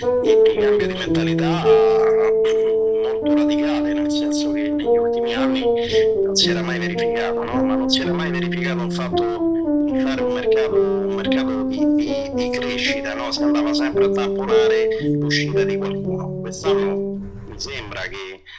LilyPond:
\new Staff \with { instrumentName = "tuba" } { \time 4/4 \tempo 4 = 112 b8 a8 gis8 fis8 e4 a4~ | a2 d'2~ | d'4 ais4 c'8 ais8 a8 g8 | f4 ais4 c'4 f4~ |
f4 f'8 e'8 d'8 c'8 b8 a8 | g4 c'4 d'8 cis'8 b4 | cis'4 d'4 g4 a4 | d4 g4 fis4 g4 | }